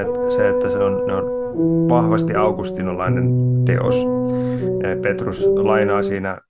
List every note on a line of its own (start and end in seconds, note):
0.02 1.54 B3
1.54 2.31 E3
2.33 3.06 F#3
3.06 3.83 B2
3.85 4.59 B3
4.59 5.36 F#3
5.39 6.15 G3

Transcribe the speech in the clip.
että se, että se on, ne on vahvasti augustinolainen teos. Petrus lainaa siinä